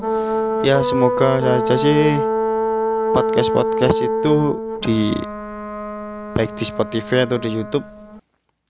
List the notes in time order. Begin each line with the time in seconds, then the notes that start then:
0.00 A3
0.70 B3
1.39 A3
4.80 G#3